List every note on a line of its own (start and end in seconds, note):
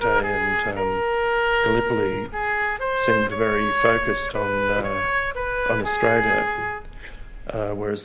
0.00 0.22 A#4
0.22 0.73 G#4
0.75 2.28 A#4
2.32 2.79 G#4
2.79 3.30 C5
3.30 4.32 C#5
4.33 4.83 B4
4.83 5.34 C#5
5.34 5.83 B4
5.83 6.85 G#4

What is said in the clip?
Day and um, Gallipoli seemed very focused on uh, on Australia, uh, whereas